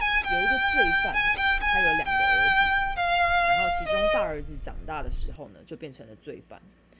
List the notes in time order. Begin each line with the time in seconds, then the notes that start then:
0.00 G#5
0.23 G5
1.13 G#5
1.37 G5
1.61 G#5
2.05 G5
2.96 F5
3.85 D#5